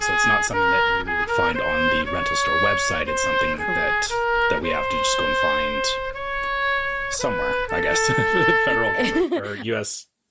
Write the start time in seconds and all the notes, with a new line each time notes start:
0.00 G#4
0.52 A#4
1.06 G#4
1.27 A#4
1.54 C5
2.05 C#5
3.06 C5
3.58 G#4
4.09 A#4
4.63 C5
6.14 C#5
7.19 B4
7.68 A4